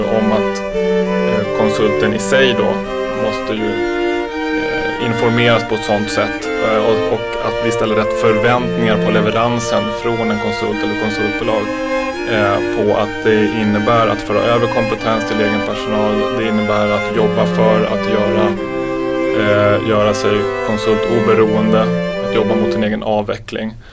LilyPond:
<<
  \new Staff \with { instrumentName = "violin" } { \time 4/4 \tempo 4 = 84 d''1 | dis''4 f''4 g''4 f''4 | g''4 f''8 dis''8 d''4 c''4 | dis''4 d''4 f''4 g''4 |
gis''2 g''2 | gis''4 g''4 dis''4 f''4 | d''2 c''2 | e''2 d''2 | }
  \new Staff \with { instrumentName = "violin" } { \time 4/4 b'4 a'8 b'8 c''4 b'4 | c''4 ais'2.~ | ais'4 a'4 ais'4 c''4 | a'4 ais'2. |
c''4 ais'2. | c''4 d''4 c''2~ | c''4 b'4 g'2 | c''2. b'4 | }
  \new Staff \with { instrumentName = "viola" } { \time 4/4 g'4 a'4 g'8 fis'8 g'4~ | g'4 f'4 dis'4 ais4 | dis'2 f'2~ | f'2. dis'4~ |
dis'4 f'4 dis'2~ | dis'4 d'4 g'4 gis'4~ | gis'4 g'8 f'8 e'2 | g'4 a'2 g'8 f'8 | }
  \new Staff \with { instrumentName = "cello" } { \time 4/4 g4 fis4 d4 g4 | c'4 d'4 dis'4 d'4 | dis'8 d'8 c'4 ais4 a4 | f4 ais2 dis'8 d'8 |
c'4 d'4 dis'4 d'4 | c'4 b4 c'4 gis4 | f4 g4 c2 | c'8 b8 a8 g8 f4 g4 | }
>>